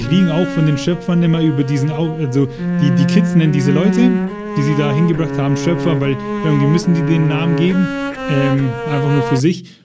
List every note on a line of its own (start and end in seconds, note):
0.02 0.87 C#4
0.88 2.58 A#3
2.58 3.43 F3
3.43 4.27 F#3
4.27 5.13 G#3
5.16 6.02 C#3
6.02 6.83 G#3
6.83 7.68 C#3
7.71 8.14 C#4
8.15 8.58 C4
8.59 9.40 A#3